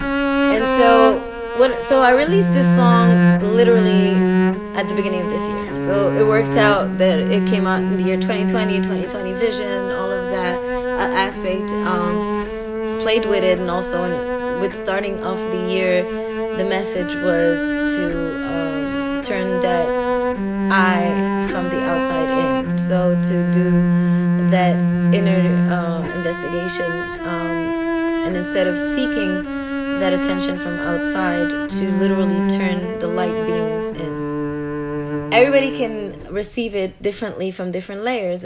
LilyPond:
\new Staff \with { instrumentName = "cello" } { \time 4/4 \tempo 4 = 53 cis'8 c'8 ais4 f4 fis4 | gis4 cis4 fis2 | b2 gis4 a4 | b4 a2 d'4 |
cis'4 b4 g4 c'4 | f2. f'4 | e'4 d'4 cis'4 d'4 | g4 a4 d2 | }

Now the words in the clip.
and so when so I released this song literally at the beginning of this year. So it worked out that it came out in the year 2020, 2020 vision, all of that uh, aspect um, played with it, and also in, with starting off the year, the message was to um, turn that eye from the outside in. So to do that inner uh, investigation, um, and instead of seeking that attention from outside, to literally turn the light beams in. Everybody can receive it differently from different layers.